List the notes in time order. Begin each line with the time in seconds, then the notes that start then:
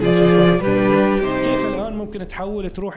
0.00 F3 F4 G#4 D5
0.59 G3 D4 G4 B4
1.20 C3 D#4 C5